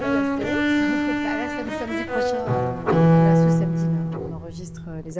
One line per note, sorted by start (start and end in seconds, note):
0.00 0.41 C#4
0.43 1.66 D4
1.67 1.88 D#4
1.88 2.07 E4
2.07 2.47 B3
2.47 2.88 B2
2.91 4.14 E3